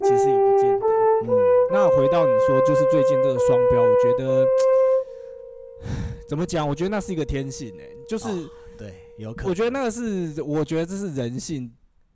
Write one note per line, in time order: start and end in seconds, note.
0.00 0.81 G4
0.81 1.23 A4
1.27 1.69 B4
1.69 3.35 C5
3.35 4.20 B4
4.25 5.06 C5
5.06 10.97 A#4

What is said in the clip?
其实也不见得。嗯，那回到你说，就是最近这个双标，我觉得怎么讲？我觉得那是一个天性诶，就是对，有可能。我觉得那个是，我觉得这是人性，